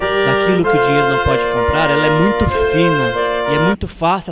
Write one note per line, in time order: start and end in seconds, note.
0.00 0.62 G3
0.00 0.59 G4
0.00 0.62 A#4
0.00 0.60 D5
0.62 1.23 A3
0.62 3.74 F4
0.62 1.55 C5
0.62 1.27 F5
1.23 2.48 A#3
1.23 2.50 D5
1.55 2.48 A#4
2.49 3.12 A3
2.49 3.43 C5
2.49 3.12 C5
3.12 3.74 A#3
3.12 3.74 D5
3.44 3.74 A#4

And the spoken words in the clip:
daquilo que o dinheiro não pode comprar, ela é muito fina e é muito fácil